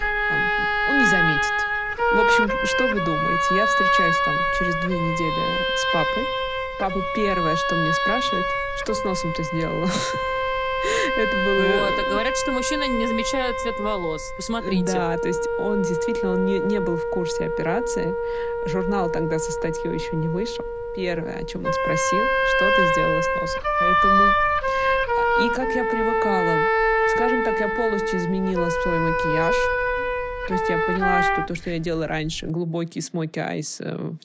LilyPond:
\new Staff \with { instrumentName = "oboe" } { \time 4/4 \tempo 4 = 61 gis'2 ais'8 c''8 cis''4~ | cis''4 c''2 cis''4~ | cis''4 c''2.~ | c''2. ais'4~ |
ais'1~ | ais'2 c''2 | d''4 c''8 ais'8 a'2~ | a'4 b'2 a'8 g'8 | }